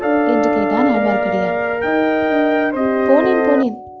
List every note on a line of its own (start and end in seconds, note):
0.00 0.92 D4
0.00 0.91 A4
0.00 1.82 D5
0.00 1.81 F5
0.92 1.83 A#3
0.92 2.72 A#4
1.81 2.28 D#4
1.81 2.74 D#5
1.81 2.72 G5
2.28 2.74 D4
2.72 3.63 C4
2.72 3.19 G4
2.72 3.62 C5
2.72 3.63 D#5
3.19 3.63 A4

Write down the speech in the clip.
என்று கேட்டான் ஆழ்வார்க்கடியான். போனேன் போனேன்.